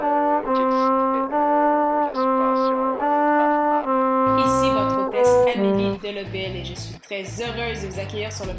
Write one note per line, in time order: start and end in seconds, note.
0.00 0.43 D4
0.45 1.29 C4
1.29 2.13 D4
2.13 2.98 C4
3.00 3.84 D4
3.84 5.11 C4
5.12 5.54 B3
5.54 5.97 G3